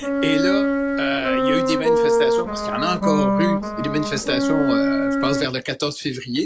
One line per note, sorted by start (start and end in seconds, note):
0.00 1.21 C#4
1.23 1.82 C4
1.82 2.43 A#3
2.45 3.00 G#3
3.00 3.60 G3
3.60 4.21 G#3
4.25 5.45 C#4